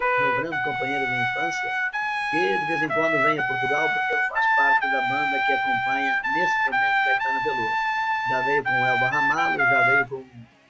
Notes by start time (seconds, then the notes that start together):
0.00 B4
0.51 F#5
1.92 G#5
2.88 E5
3.37 F#5
4.34 A5
4.80 G5
6.23 A5
6.71 G5
7.19 A5
8.64 G5
9.11 A5
9.37 G5
9.58 F5